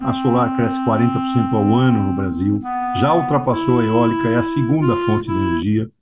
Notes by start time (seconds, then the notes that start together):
0.00 C4
2.61 B3
3.49 E4
4.78 F4
5.24 E4